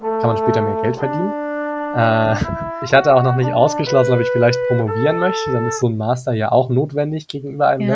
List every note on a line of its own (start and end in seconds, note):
0.00 0.97 A3
1.01 2.42 D4
2.42 2.90 E4
2.94 3.41 F#4
3.41 3.85 D4
3.85 4.82 B4
4.87 5.82 A4